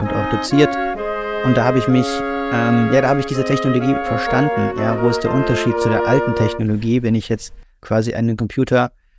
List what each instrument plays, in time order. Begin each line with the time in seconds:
0.00 bassoon C4, clarinet D#4, oboe D#5, flute G#5
0.47 bassoon C#4, clarinet F4, oboe C#5, flute F5
0.72 clarinet F#4
0.94 bassoon G#3, clarinet G#4, oboe C5, flute D#5
1.88 bassoon C#4, oboe C#5, flute F5
3.31 bassoon C4, oboe D#5, flute D#5
3.76 bassoon C#4, oboe C#5, flute F5
4.04 bassoon C4
4.25 bassoon A#3
4.51 clarinet F#4
4.75 bassoon C4, oboe A4, flute D#5
4.96 bassoon A#3, oboe A#4
5.21 bassoon A3, clarinet F4, oboe C5
5.67 bassoon A#3, oboe A#4, flute D5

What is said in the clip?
und auch doziert. Und da habe ich mich, ähm, ja, da habe ich diese Technologie verstanden. Ja, wo ist der Unterschied zu der alten Technologie, wenn ich jetzt quasi einem Computer